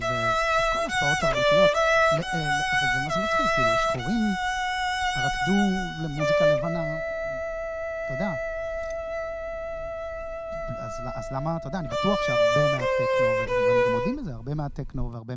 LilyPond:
\new Staff \with { instrumentName = "violin" } { \time 4/4 \tempo 4 = 136 e''2 fis''8. e''16 d''4 | e''4 fis''2 e''4~ | e''4 fis''2.~ | fis''2 d''4 e''4~ |
e''1~ | e''1~ | e''2. d''4~ | d''4 c''4. b'4. | }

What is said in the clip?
זה הכל השפעות תרבותיות. ל- אה, וזה מה זה מצחיק, כאילו, שחורים רקדו למוזיקה לבנה, אתה יודע. אז, אז למה, אתה יודע, אני בטוח שהרבה מהטכנו, והם גם מודים בזה, הרבה מהטכנו והרבה